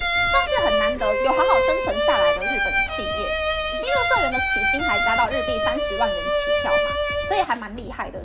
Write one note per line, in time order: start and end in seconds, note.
0.00 0.46 F5
0.46 0.94 D5
0.99 1.91 C5
1.91 2.39 D5
2.40 2.88 G5
2.88 3.84 D#5
3.86 4.31 F5
4.31 4.78 G5
4.78 5.26 F5
5.30 5.77 D#5
5.77 7.44 D5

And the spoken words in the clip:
算是很难得有好好生存下来的日本企业。新入社员的起薪还加到日币三十万元起跳嘛，所以还蛮厉害的。